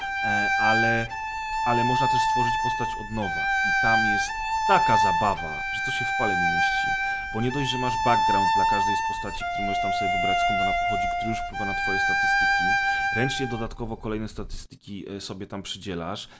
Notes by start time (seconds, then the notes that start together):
0.00 G5
1.10 A5
3.21 G5
4.28 A5
5.36 G5
7.50 A5
9.39 F5
11.51 G5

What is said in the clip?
e, ale, ale można też stworzyć postać od nowa i tam jest taka zabawa, że to się w pale nie mieści. Bo nie dość, że masz background dla każdej z postaci, który możesz tam sobie wybrać, skąd ona pochodzi, który już wpływa na twoje statystyki. Ręcznie dodatkowo kolejne statystyki e, sobie tam przydzielasz.